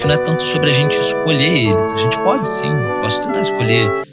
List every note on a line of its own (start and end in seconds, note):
0.00 0.80 B3
0.00 1.62 B3
0.00 0.80 F#4
0.00 1.62 D5
0.80 1.61 G#3
0.80 2.43 E4
1.62 2.84 A3
1.62 2.43 A3
1.62 2.42 C#5
2.42 2.84 F#3
2.42 3.24 F#4
2.42 3.23 D5
2.84 3.25 B3
2.84 3.68 D4
3.24 3.64 G3
3.24 4.04 G4
3.24 4.04 E5
3.64 4.04 A3
3.64 4.04 C#4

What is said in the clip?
que não é tanto sobre a gente escolher eles. A gente pode sim, posso tentar escolher